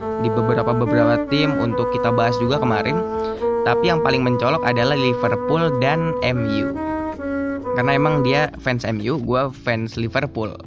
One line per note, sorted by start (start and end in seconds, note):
0.00 0.84 A3
0.84 1.26 D4
1.26 1.68 C#4
1.69 2.50 B3
2.50 3.35 A3
3.39 4.22 A#3
4.22 6.32 B3
6.32 6.74 C#4
6.74 7.16 D#4
7.17 7.59 C#4
7.63 8.46 B3